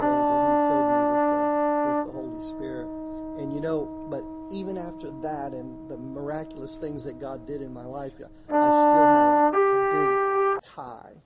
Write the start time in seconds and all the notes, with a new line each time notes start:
0.00 D4
2.06 D#4
8.49 D4
9.53 G4